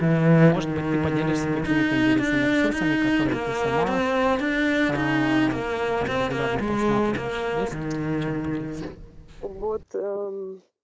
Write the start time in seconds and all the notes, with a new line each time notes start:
0.00 E3
0.54 D#3
1.65 D#4
2.18 D4
2.72 D#4
3.32 A#3
3.87 C4
4.39 D4
4.95 D#4
5.51 A#3
6.07 C4
6.31 A#3
6.59 G#3
7.16 A#3
7.71 D#3